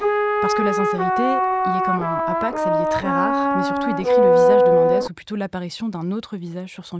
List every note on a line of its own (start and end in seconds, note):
0.00 0.98 G#4
0.98 2.00 F#4
2.01 2.51 E4
2.52 3.02 D#4
3.02 4.03 C#4
4.03 5.04 B3